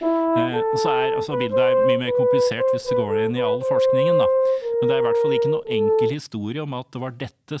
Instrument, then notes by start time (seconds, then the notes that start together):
horn
0.01 E4
0.52 A4
1.30 B4
1.50 C5
2.04 B4
2.56 C5
2.85 B4
3.07 A4
3.35 B4
3.60 C5
4.61 A#4
5.65 A4